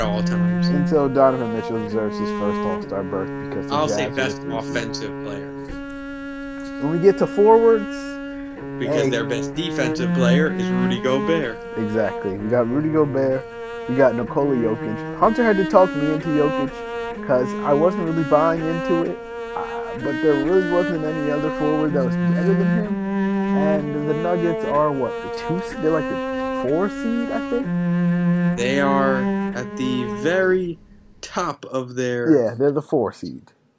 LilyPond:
\new Staff \with { instrumentName = "cello" } { \time 4/4 \tempo 4 = 63 f4 ais4 gis4 cis4~ | cis2 cis'2~ | cis'4 cis4 dis8 f8 fis8 gis8 | ais4 ais,4 ais4 dis4 |
dis'8 cis'8 c'8 ais8 gis4 cis'8 c'8 | ais4 dis'8 d'8 c'4 f4 | g4 a4 ais4 c'4 | cis'4 f4 g4 gis4 | }